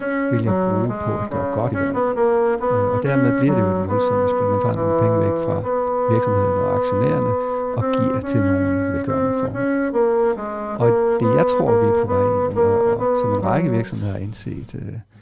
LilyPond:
\new Staff \with { instrumentName = "bassoon" } { \time 4/4 \tempo 4 = 139 cis'4 fis4 gis4 cis4 | cis'8 b8 ais4 b4 cis'4 | fis4 b2 e4~ | e4 b2.~ |
b2 c'4 cis'4~ | cis'4 c'4 cis'4 ais4 | gis4 ais4 b4 ais4 | b4 ais4 b4 fis4 | }